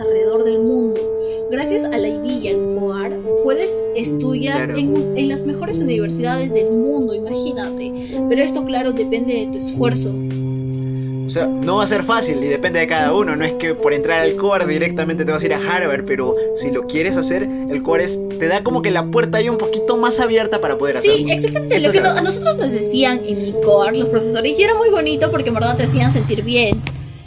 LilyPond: \new Staff \with { instrumentName = "tuba" } { \time 4/4 \tempo 4 = 74 a2 d'4 g4 | a4 d4 g4 e4 | a4 b4 c'2 | c2 c'4 b4 |
c'8 b8 a8 g8 f4 g4 | a8 b8 c'4 g4 e4 | a2 d4 g4 | gis4 a2. | }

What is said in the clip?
alrededor del mundo. Gracias a la IB y al COAR puedes estudiar en, en, las mejores universidades del mundo, imagínate. Pero esto claro depende de tu esfuerzo, o sea, no va a ser fácil y depende de cada uno. No es que por entrar al core directamente te vas a ir a Harvard, pero si lo quieres hacer, el core te da como que la puerta ahí un poquito más abierta para poder hacerlo. Sí, exactamente. lo que a nosotros nos decían en mi core, los profesores, y era muy bonito porque en verdad te hacían sentir bien.